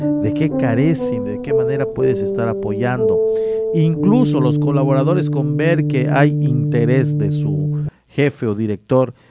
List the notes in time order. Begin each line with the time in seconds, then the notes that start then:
0.00 D4
0.51 C4
0.97 B3
1.47 A3
1.97 G3
2.96 A3
3.93 D3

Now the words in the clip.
de qué carecen, de qué manera puedes estar apoyando. Incluso los colaboradores con ver que hay interés de su jefe o director,